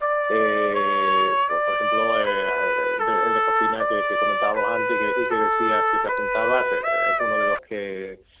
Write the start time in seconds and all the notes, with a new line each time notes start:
0.00 D5
0.74 C#5
1.48 D5
2.25 B4
2.99 A4
3.78 D5
4.55 B4
5.30 A4
6.07 B4
6.83 E5
7.19 D5